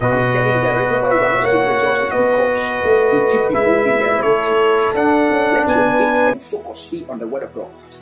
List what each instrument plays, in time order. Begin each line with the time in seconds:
0.00 tuba B2, trombone F#4, horn B4, trumpet D#5
0.70 tuba B3
1.10 trumpet E5
1.41 tuba A#3, horn C#5, trumpet F#5
2.11 tuba B3, horn B4, trumpet D#5
2.83 tuba A3
3.53 tuba G#3, trombone E4, trumpet E5
4.22 tuba A3, horn A4, trumpet C#5
4.94 tuba D4, trombone D4, trumpet F#5
5.30 tuba C#4
5.66 tuba B3, horn B4, trumpet G#5